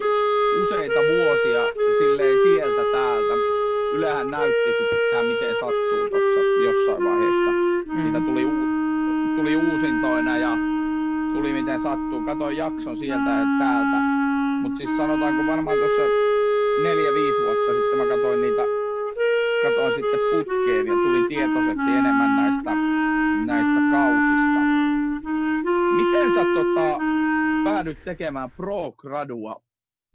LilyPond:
\new Staff \with { instrumentName = "clarinet" } { \time 4/4 \tempo 4 = 69 gis'4 ais'4 gis'8 g'8 gis'4~ | gis'4 ais'4. gis'8 g'4 | f'4 dis'2.~ | dis'2. cis'4~ |
cis'4 dis'4 gis'2~ | gis'2 ais'4 gis'8 fis'8 | f'8 dis'8 cis'4 dis'4 d'4~ | d'4 dis'8 f'4. dis'4 | }